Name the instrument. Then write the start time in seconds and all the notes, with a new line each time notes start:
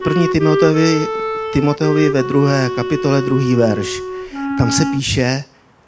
clarinet
0.00 F#4
0.36 G4
0.71 A4
1.79 G4
2.15 F#4
4.30 C#4